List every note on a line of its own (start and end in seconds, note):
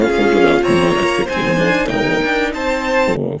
0.00 0.62 C#4
0.00 1.26 F4
0.00 0.62 G#4
0.00 0.63 F5
0.62 0.93 C4
0.62 1.24 C#5
0.62 1.26 A#5
0.95 1.27 A#3
1.24 1.56 C4
1.24 3.17 D#4
1.24 1.87 C5
1.24 1.87 G#5
1.56 1.88 D4
1.87 2.20 D#4
1.87 2.52 A#4
1.87 2.51 G5
2.23 2.54 D4
2.53 3.17 C4
2.53 3.17 C5
2.53 3.16 A5